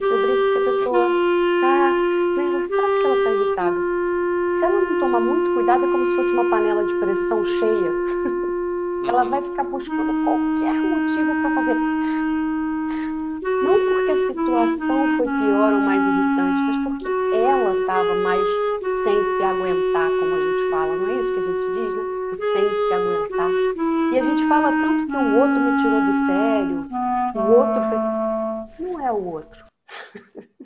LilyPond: \new Staff \with { instrumentName = "clarinet" } { \time 4/4 \tempo 4 = 67 g'4 f'2 g'4 | f'1~ | f'2. dis'4~ | dis'2. fis'4 |
e'8 dis'8 cis'2 fis'4 | gis'4 fis'2.~ | fis'4 gis'4 fis'8 e'8 dis'4 | cis'2 b8 a4. | }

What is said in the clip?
Eu brinco que a pessoa tá, né? ela sabe que ela está irritada. Se ela não tomar muito cuidado, é como se fosse uma panela de pressão cheia. ela uhum. vai ficar buscando qualquer motivo para fazer. Tss, tss. Não porque a situação foi pior ou mais irritante, mas porque ela estava mais sem se aguentar, como a gente fala, não é isso que a gente diz, né? O sem se aguentar. E a gente fala tanto que o outro me tirou do sério, o outro fez. Não é o outro.